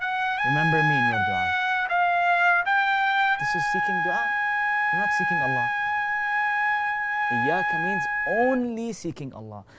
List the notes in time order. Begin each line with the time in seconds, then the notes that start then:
0.00 F#5
0.38 G#5
1.12 F#5
1.89 F5
2.65 G5
3.36 G#5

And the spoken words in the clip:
Remember me in your duas. This is seeking dua. You're not seeking Allah. Iyaka means only seeking Allah.